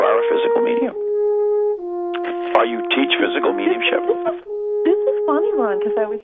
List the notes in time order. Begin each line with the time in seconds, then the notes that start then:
0.00 A#4
0.91 G#4
1.77 F4
4.45 G#4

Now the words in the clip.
are a physical medium. Are you teach physical mediumship. This is, funny, Ron, because I was